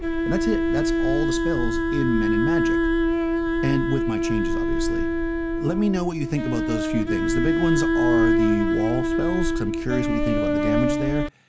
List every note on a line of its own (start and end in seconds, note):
0.00 6.35 E4
6.35 7.05 D#4
7.05 9.87 E4
9.88 11.28 D4